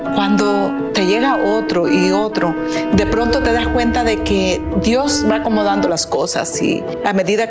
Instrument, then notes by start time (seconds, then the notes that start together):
clarinet
0.00 C#4
0.92 D#4
1.80 D4
2.29 D#4
5.00 D4
5.47 D#4
5.67 D4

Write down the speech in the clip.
cuando te llega otro y otro, de pronto te das cuenta de que Dios va acomodando las cosas y a medida